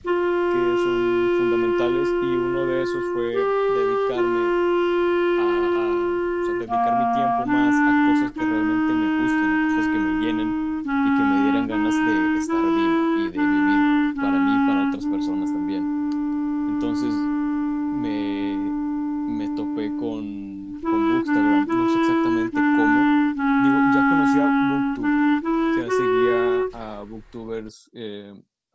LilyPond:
\new Staff \with { instrumentName = "clarinet" } { \time 4/4 \tempo 4 = 72 f'1 | g'4 f'2. | ais4 d'4 dis'2~ | dis'4 cis'4 dis'4 e'4 |
d'4 cis'4 d'2~ | d'1~ | d'4 e'8 d'8 e'4 d'4 | cis'2 d'8 e'8 fis'4 | }